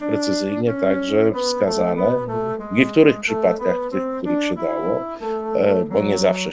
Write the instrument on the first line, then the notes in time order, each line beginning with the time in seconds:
bassoon
0.00 D4
0.66 C#4
1.33 B3
1.65 A3
1.95 B3
2.27 A3
2.58 G#3
3.27 A3
3.58 B3
3.90 C4
4.23 D4
4.55 E4
5.20 A3
5.89 F#3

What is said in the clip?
precyzyjnie także wskazane mhm. w niektórych przypadkach, w tych, których się dało, bo nie zawsze